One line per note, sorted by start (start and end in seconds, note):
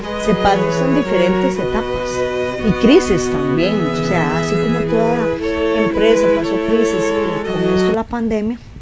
0.00 0.26 G#3
0.00 1.05 G#4
0.00 1.04 B4
0.00 0.53 D#5
0.28 0.51 F#3
0.51 1.03 E3
0.51 1.56 C#5
1.04 1.55 F#3
1.04 2.57 F#4
1.04 1.55 A#4
1.55 2.59 B2
1.55 2.57 B4
1.55 3.57 D#5
2.57 4.87 B3
2.57 3.10 B3
2.57 3.60 F#4
3.11 3.62 B2
3.57 5.37 E3
3.57 5.40 G#4
3.57 4.85 E5
4.87 7.43 E4
4.87 5.39 B4
5.37 5.89 A3
5.37 5.91 A4
5.37 5.92 C#5
5.91 6.42 G#3
5.91 6.41 B4
5.91 6.42 B4
6.41 6.93 A3
6.41 7.94 A4
6.41 7.44 C#5
6.94 7.46 G#3
7.43 7.94 F#3
7.43 7.94 F#4
7.43 7.94 D#5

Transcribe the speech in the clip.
Se pasan diferentes etapas y crisis también, o sea, así como toda empresa pasó crisis y con esto la pandemia,